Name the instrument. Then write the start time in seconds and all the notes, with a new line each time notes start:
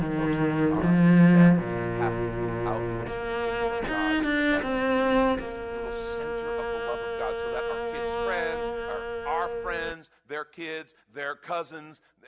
cello
0.00 D#3
0.82 F3
1.58 A#2
3.07 A#3
3.88 D#4
4.23 D4
4.62 C4
5.39 A#3